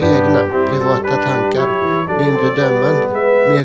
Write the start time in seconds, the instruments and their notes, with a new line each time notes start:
0.00 tuba G2, trombone B3, horn D4, trumpet G4
0.51 tuba G3, trombone C4, horn E4
0.79 horn F#4, trumpet A4
1.02 trombone D4, horn G4, trumpet B4
1.55 tuba F#3, trombone E4, trumpet C#5
1.81 tuba E3
2.07 tuba F#3, trombone D4, horn A4, trumpet D5
2.34 trombone C4
2.57 tuba G3, trombone B3, horn G4
2.84 horn A4
3.09 tuba G#3, horn B4, trumpet E5